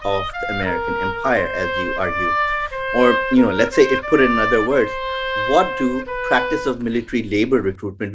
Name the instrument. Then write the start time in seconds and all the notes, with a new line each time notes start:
oboe
0.00 D#5
0.33 F5
0.65 A#4
1.35 C5
2.01 D5
2.71 C5
3.36 A#4
3.71 C5
4.02 D5
4.70 C5
6.06 B4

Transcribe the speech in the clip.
of the American empire, as you argue. Or, you know, let's say if put in other words, what do practice of military labor recruitment